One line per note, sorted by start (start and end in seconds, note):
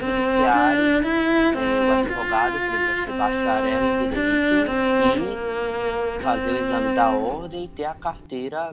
0.00 0.52 C4
0.52 1.03 D4
1.03 1.53 E4
1.53 2.05 C4
2.08 3.08 F4
3.08 4.11 C4
4.15 4.66 D4
4.66 5.17 C4
5.17 6.20 A#3
6.22 7.25 C4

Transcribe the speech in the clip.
judiciário é, o advogado precisa ser bacharel em direito e fazer o exame da ordem e ter a carteira